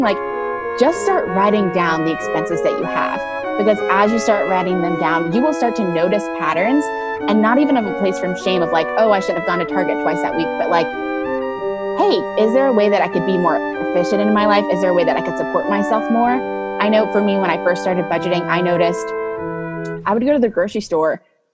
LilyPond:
<<
  \new Staff \with { instrumentName = "trumpet" } { \time 4/4 \tempo 4 = 96 cis''2. dis''4 | gis'8 gis''4 fis''4 e''4 fis''8~ | fis''8 gis''2 a''4 fis''8~ | fis''4. d''4 e''4 fis''8~ |
fis''8 g''4. a''16 ais''4.~ ais''16~ | ais''4 a''4 g''4 ais''4 | a''4. g''2~ g''8~ | g''2 c''4 b'4 | }
  \new Staff \with { instrumentName = "horn" } { \time 4/4 gis'4 ais'2~ ais'8 c''8 | cis''8 dis''8 cis''4 c''8 cis''4 b'8~ | b'2~ b'8 a'4. | b'8 cis''4 b'4. a'4~ |
a'8 b'4 c''4 d''4.~ | d''4 dis''8 d''8 c''4 d''4 | e''4 d''4 b'2~ | b'2~ b'8 a'4 gis'8 | }
  \new Staff \with { instrumentName = "trombone" } { \time 4/4 f'2 fis'2 | gis'8 fis'8 e'8 fis'8 gis'4. fis'8~ | fis'8 e'2. d'8~ | d'8 cis'4 fis'4 e'4 d'8~ |
d'4. g'2~ g'8~ | g'1~ | g'4 fis'4 d'2~ | d'4 e'2. | }
  \new Staff \with { instrumentName = "tuba" } { \time 4/4 cis'8 b8 ais8 gis8 fis8 f8 fis8 gis8 | ais8 c'8 cis'8 dis'8 gis8 cis'4 dis'8~ | dis'8 e'2 cis'4 d'8~ | d'8 ais4 b4 cis'4 d'8~ |
d'8 b4 dis'8 c'8 g4.~ | g4 c'8 d'8 dis'4 d'4 | c'4 d'4 g2~ | g4 e4 a4 e4 | }
>>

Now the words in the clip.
like just start writing down the expenses that you have because as you start writing them down, you will start to notice patterns and not even of a place from shame of like, oh, I shouldn't have gone to Target twice that week, but like, hey, is there a way that I could be more efficient in my life? Is there a way that I could support myself more? I know for me, when I first started budgeting, I noticed I would go to the grocery store